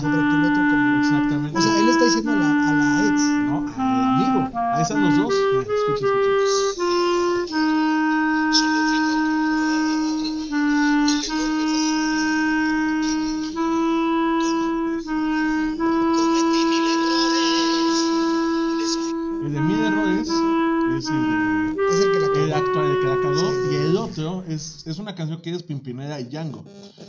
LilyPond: \new Staff \with { instrumentName = "clarinet" } { \time 4/4 \tempo 4 = 80 d'2 e'4 d'4~ | d'4 c'4 ais8 d'8 g'8 gis'8 | g'4 f'4 dis'2~ | dis'2 d'4 dis'4~ |
dis'2 e'2 | dis'4 e'2.~ | e'2 dis'4 e'4 | dis'4 g'4 fis'2 | }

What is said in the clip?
sobre que el otro como... Exactamente. O sea, él está diciendo a la, a la ex. No, al amigo. Ahí están los dos. Mira, escucha, escucha. Ese hombre solo vino a ocupar el enorme vacío que tu amor dejó. Cometí mil errores. El de mil errores es el de. Es el que la cagó. El actual, el que la cagó. Sí, y el otro es, es una canción que es Pimpinera y Django.